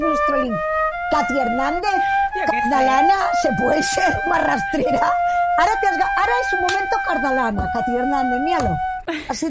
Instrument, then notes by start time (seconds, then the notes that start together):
flute
0.00 D5
0.47 D#5
0.91 F5
1.83 G5
2.30 G#5
2.71 G5
3.19 F5
3.42 G5
4.83 F5
5.68 G5
7.53 F#5